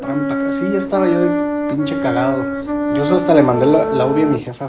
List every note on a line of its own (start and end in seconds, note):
0.00 0.87 C#4
0.92 1.77 D4
1.77 2.64 C#4
2.65 3.51 D4
3.51 4.38 A3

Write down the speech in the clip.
trampa. Así ya estaba yo de pinche cagado. Incluso hasta le mandé la, la a mi jefa.